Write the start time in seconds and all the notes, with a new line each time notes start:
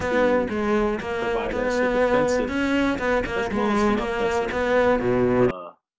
0.00 B3
0.49 G#3
1.00 A#3
1.52 B3
2.48 C#4
2.98 B3
3.25 A#3
3.51 G#3
3.98 A#3
4.51 B3
4.99 B2